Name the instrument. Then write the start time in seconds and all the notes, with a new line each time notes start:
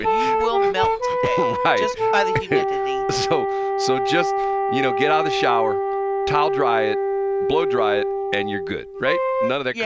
saxophone
0.02 A4
0.49 G4
0.74 A4
0.99 B4
1.95 A4
2.45 G4
9.03 C5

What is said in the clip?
You will melt today, Right. just by the humidity. So, so just you know, get out of the shower, towel dry it, blow dry it, and you're good, right? None of that Yeah.